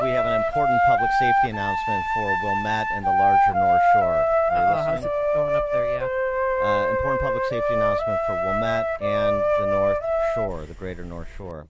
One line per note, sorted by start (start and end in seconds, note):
0.00 0.50 E5
0.51 0.97 F5
0.97 1.47 G5
1.52 3.02 A5
3.02 3.52 G5
3.52 4.01 F5
4.01 4.49 E5
4.49 4.74 F5
4.74 4.99 E5
5.01 6.00 D5
6.00 7.50 C5
7.50 7.98 D5
7.98 8.98 E5
9.00 10.00 D5
10.00 10.50 E5